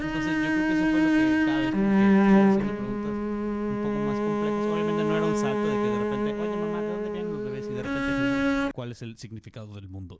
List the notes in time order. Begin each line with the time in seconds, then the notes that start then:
0.00 D#4
1.72 G3
2.62 G#3
7.84 C#4